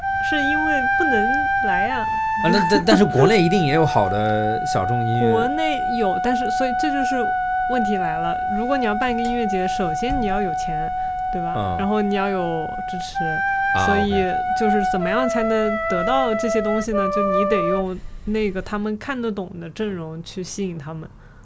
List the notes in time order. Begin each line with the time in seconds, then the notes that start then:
0.00 G5
1.88 A5
2.82 F#5
13.12 G5
14.09 F#5
14.99 E5
16.91 D5